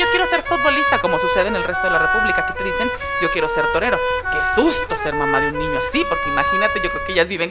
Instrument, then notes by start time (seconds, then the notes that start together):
oboe
0.00 A#4
0.19 B4
0.44 C#5
1.04 B4
1.46 A#4
1.71 F#4
2.55 B4
2.99 C#5
3.37 A#4
3.81 B4
4.23 F#4
4.65 B4
4.88 A4
4.97 G#4
5.10 A4
5.53 B4
5.92 C#5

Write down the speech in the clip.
yo quiero ser futbolista, como sucede en el resto de la República. Aquí te dicen, yo quiero ser torero. Qué susto ser mamá de un niño así, porque imagínate, yo creo que ellas viven